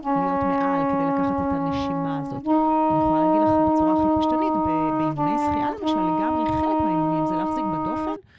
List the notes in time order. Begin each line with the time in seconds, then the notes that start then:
0.00 C#4
2.41 D#4
5.13 D4
5.78 D#4